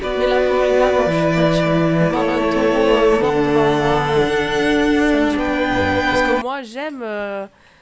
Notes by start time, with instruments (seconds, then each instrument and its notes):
0.00 cello B3, viola F#4, violin B4 D5
1.06 cello E3, viola E4
2.12 cello A3, violin A4 C#5
3.20 cello D3, viola D4, violin F#5
4.27 cello D4
5.35 cello B3, violin B4 G5